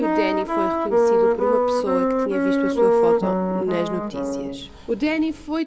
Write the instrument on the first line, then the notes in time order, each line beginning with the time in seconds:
bassoon
0.00 D#4
0.47 E4
0.90 A#3
1.37 B3
1.85 C4
2.29 C#4
2.74 A#3
3.20 F#3
3.66 G#3
4.10 C#3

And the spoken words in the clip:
o Danny foi reconhecido por uma pessoa que tinha visto a sua foto nas notícias. O Danny foi